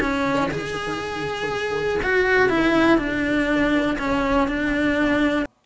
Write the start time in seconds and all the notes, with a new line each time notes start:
0.00 C#4
0.51 G#4
2.02 F#4
2.49 E4
2.98 D4
3.98 C#4
4.48 D4